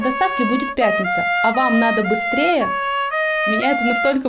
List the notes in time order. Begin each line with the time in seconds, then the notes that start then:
0.00 C#5
0.80 D#5
1.04 F5
1.54 D#5
2.04 F5
2.59 C#5
3.10 D#5
3.61 F5